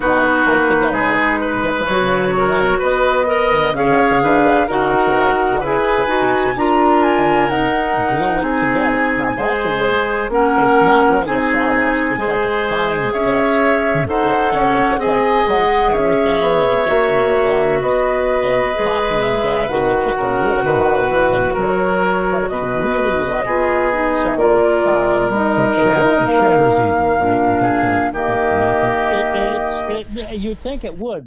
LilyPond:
<<
  \new Staff \with { instrumentName = "flute" } { \time 4/4 \tempo 4 = 64 b'2 cis''4 dis''4 | f''4 fis''4 gis''4 ais''8 gis''8 | fis''4 gis''2 fis''4 | gis''2 e''4 fis''4 |
gis''8 fis''8 e''2 dis''4~ | dis''8 e''8 fis''2 cis''4 | dis''2 d''4 dis''4 | f''2 dis''2 | }
  \new Staff \with { instrumentName = "oboe" } { \time 4/4 fis'4 gis'8 b'4 ais'8 b'8 dis''8 | cis''8 b'8 ais'4 b'4 ais'4~ | ais'4 gis'4 c''4 ais'4 | gis'4 c''4 cis''4 c''8 cis''8 |
dis''4 cis''2 b'4~ | b'4. ais'8 b'4 ais'4 | b'4 gis'4 ais'2~ | ais'4. gis'8 g'2 | }
  \new Staff \with { instrumentName = "clarinet" } { \time 4/4 dis'2 fis'4. ais'8 | gis'4 fis'4 gis'8 fis'8 f'4 | dis'2 gis'4 cis'4 | dis'4 gis'2 a'4 |
gis'2 fis'2 | gis'4 fis'2.~ | fis'4 f'8 dis'8 f'4 dis'4~ | dis'4 d'4 ais2 | }
  \new Staff \with { instrumentName = "bassoon" } { \time 4/4 b8 ais8 gis4 fis4 b4 | cis'8 d'8 dis'4 e'8 dis'8 d'4 | dis'4 c'4 gis4 ais4 | c'4 gis4 cis'4 dis'8 cis'8 |
c'8 gis8 cis'8 b8 ais4 b4 | gis4 dis8 cis8 dis8 e8 fis4 | b,4 b4 ais8 gis8 g8 dis8 | ais4 ais,4 dis2 | }
>>